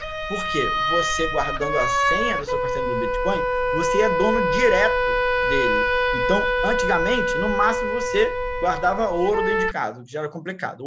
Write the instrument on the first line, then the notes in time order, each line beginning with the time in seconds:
oboe
0.00 D#5
1.60 C#5
2.47 B4
9.32 A4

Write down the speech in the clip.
Por quê? Você guardando a senha da sua carteira do Bitcoin, você é dono direto dele. Então, antigamente, no máximo você guardava ouro dentro de casa, que já era complicado.